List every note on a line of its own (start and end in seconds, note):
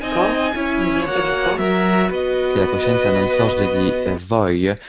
0.00 0.54 C4
0.00 0.53 D#4
0.00 0.54 D#5
0.00 1.04 G#5
0.54 1.05 C#4
0.54 1.06 E4
0.54 1.59 C#5
1.05 1.57 A#3
1.05 4.18 F#4
1.05 1.58 F#5
1.57 2.10 F#3
1.57 2.08 A#4
1.57 2.10 E5
2.08 4.18 B3
2.08 4.17 B4
2.08 4.18 D#5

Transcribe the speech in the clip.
corps, ne vient pas du corps, Che la coscienza non sorge di eh, voi